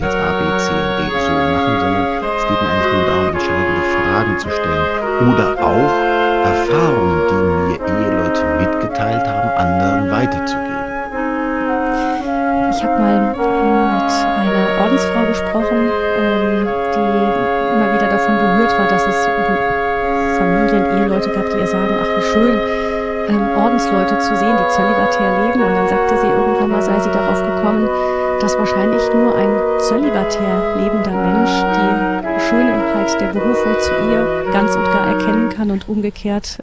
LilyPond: <<
  \new Staff \with { instrumentName = "flute" } { \time 4/4 \tempo 4 = 54 fis''4 f''4 dis''4 cis''4 | dis''4 f''4 cis''4 dis''4 | f''4 gis''4. fis''8 f''4 | fis''8 f''8 dis''2 f''4~ |
f''2. dis''4~ | dis''4 f''2 fis''4 | e''4 dis''2 e''4 | fis''4 e''4 dis''4 cis''4 | }
  \new Staff \with { instrumentName = "oboe" } { \time 4/4 cis''2 c''4 gis'4 | c''8 ais'8 c''4 ais'4 gis'4~ | gis'1 | cis''2 c''4 cis''4~ |
cis''2. dis''4~ | dis''4 cis''2. | ais'4 b'2. | ais'4 gis'8 ais'8 b'4 ais'4 | }
  \new Staff \with { instrumentName = "clarinet" } { \time 4/4 ais'4 gis'4. fis'8 f'4 | gis'8 fis'8 f'2 dis'4 | cis'2 dis'4 cis'8 dis'8 | cis'4 ais'4 gis'2~ |
gis'1~ | gis'2. fis'4~ | fis'2. gis'4 | cis'8 dis'8 e'4 fis'4. dis'8 | }
  \new Staff \with { instrumentName = "bassoon" } { \time 4/4 fis4 cis'4 gis4 cis4 | gis4 a4 ais4 c'4 | cis'2 c'4 cis'8 c'8 | ais8 gis8 fis4 gis4 cis4~ |
cis2 cis'4 c'4~ | c'4 cis'4 b4 ais4 | fis4 b4 ais4 gis4 | fis4 cis4 dis8 e8 fis4 | }
>>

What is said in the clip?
jetzt A, B, C und D so machen, sondern es geht mir eigentlich nur darum, entscheidende Fragen zu stellen oder auch Erfahrungen, die mir Eheleute mitgeteilt haben, anderen weiterzugeben. Ich habe mal ähm, mit einer Ordensfrau gesprochen, ähm, die immer wieder davon berührt war, dass es ähm, Familien, Eheleute gab, die ihr sagen, ach wie schön, ähm, Ordensleute zu sehen, die zölibatär leben. Und dann sagte sie irgendwann mal, sei sie darauf gekommen, dass wahrscheinlich nur ein zölibatär lebender Mensch die Schönheit der Berufung zur Ehe ganz und gar erkennen kann und umgekehrt